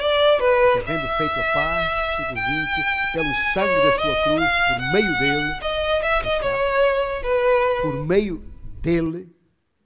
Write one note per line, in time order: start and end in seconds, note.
0.00 0.39 D5
0.39 0.80 B4
0.86 2.35 E5
2.35 3.17 G5
3.17 3.58 G#5
3.58 3.97 C#5
3.97 4.38 D#5
4.38 4.78 F5
4.78 5.60 F#5
5.61 6.02 D#5
6.02 6.23 E5
6.23 6.42 D#5
6.42 7.22 C#5
7.22 8.04 B4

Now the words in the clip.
E que, havendo feito a paz, versículo 20, pelo sangue da sua cruz, por meio dele, aí está, por meio dele,